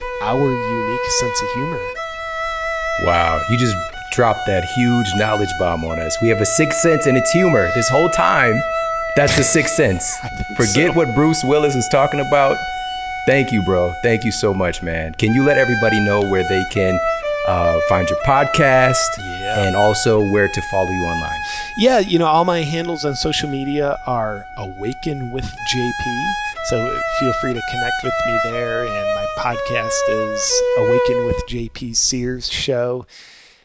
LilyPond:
\new Staff \with { instrumentName = "violin" } { \time 4/4 \tempo 4 = 61 b'2 e''2 | fis''2 e''2~ | e''2 fis''2~ | fis''2.~ fis''8 g''8~ |
g''8 fis''8 e''8 d''4 e''4 fis''8~ | fis''8 gis''2 fis''4.~ | fis''2 gis''4 e''4 | fis''8 e''8 dis''4 cis''4 b'4 | }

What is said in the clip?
our unique sense of humor. Wow, you just dropped that huge knowledge bomb on us. We have a sixth sense and it's humor. This whole time, that's the sixth sense. Forget so. what Bruce Willis was talking about. Thank you, bro. Thank you so much, man. Can you let everybody know where they can uh, find your podcast, yeah. and also where to follow you online. Yeah, you know, all my handles on social media are Awaken with JP. So feel free to connect with me there. And my podcast is Awaken with JP Sears Show.